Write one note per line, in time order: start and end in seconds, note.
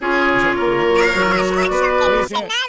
0.00 0.57 C#4
0.00 1.13 F4
0.00 0.55 G#4
0.00 1.68 C#5
0.55 1.14 A#3
0.55 1.70 A#4
1.13 1.70 F#3
1.13 2.28 F#4
1.68 2.27 B3
1.68 2.27 B4
1.68 2.25 D5